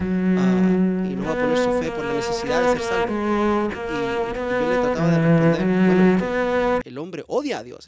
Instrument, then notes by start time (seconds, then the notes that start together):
cello
0.00 F#3
1.24 B3
1.85 A#3
2.47 B3
2.77 A#3
3.08 G#3
3.74 A#3
4.35 B3
4.97 E3
5.58 F#3
6.19 B3